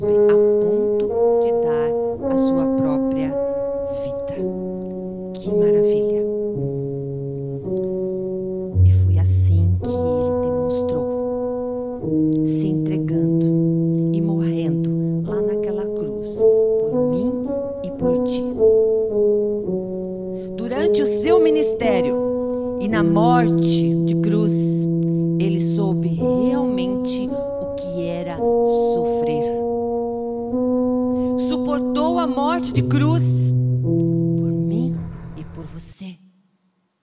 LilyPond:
\new Staff \with { instrumentName = "tuba" } { \time 4/4 \tempo 4 = 55 gis4 ais4 c'4 cis'4 | fis4 gis4 cis4 fis4 | fis,4 b2 dis4 | e2 gis4 a8 b8 |
cis'8 b8 a8 gis8 fis4 gis8 a8 | b4 e2. | b4 cis'4 ais2 | b2 b,4 e4 | }